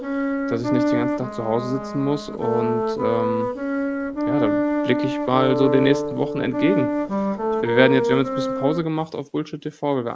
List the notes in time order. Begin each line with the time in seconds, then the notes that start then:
0.00 C#4
0.62 D4
1.20 G#3
2.39 A3
2.96 B3
3.54 C#4
4.14 D4
5.30 D3
6.51 D4
7.08 G3
7.36 A3
7.63 A#3
8.22 C4